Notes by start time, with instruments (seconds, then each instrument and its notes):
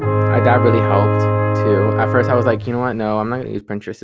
0.00 tuba G#2, trombone C4, horn D#4, trumpet G#4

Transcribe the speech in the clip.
I, that really helped too. At first I was like, you know what? No, I'm not gonna use Pinterest.